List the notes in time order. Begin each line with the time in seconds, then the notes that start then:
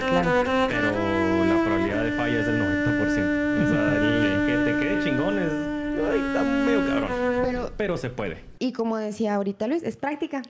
0.00 C4
0.23 B3
0.46 C4
0.71 D4
0.93 E4
1.91 D4
6.10 C#4
7.06 B3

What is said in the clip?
Claro. Pero la probabilidad de falla es del 90%. O sea, el que te quede chingón es... Ay, está medio cabrón. Pero Pero se puede. Y como decía ahorita Luis, es práctica.